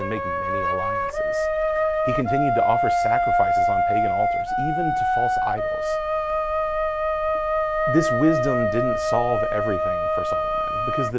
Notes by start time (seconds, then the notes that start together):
0.00 C#5
1.12 D#5
2.24 F5
4.44 F#5
5.56 D#5